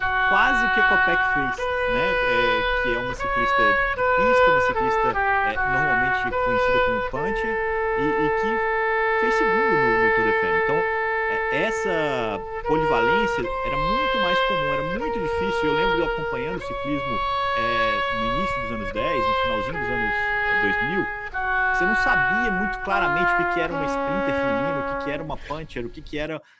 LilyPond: \new Staff \with { instrumentName = "oboe" } { \time 4/4 \tempo 4 = 76 fis'2 b'2 | cis''4 b'4 a'8 g'8 fis'4 | b'4 a'2.~ | a'1 |
ais'4 c''2 ais'4~ | ais'4 cis''2. | c''4 gis'2 fis'4~ | fis'4 f'4 cis'2 | }